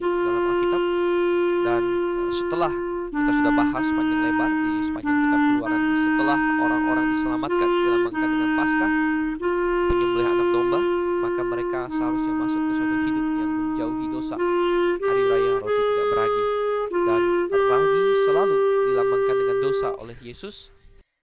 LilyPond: \new Staff \with { instrumentName = "clarinet" } { \time 4/4 \tempo 4 = 96 f'1~ | f'4 d'4 dis'2 | d'4 dis'2. | f'4 dis'2 f'4~ |
f'2. dis'4~ | dis'2. f'4 | g'4 gis'2 f'4 | g'1 | }